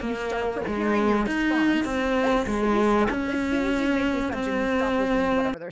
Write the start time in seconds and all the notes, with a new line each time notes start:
0.00 A#3
0.67 G#3
1.26 D#4
1.84 C4
2.46 G#3
3.10 C#4
4.32 C4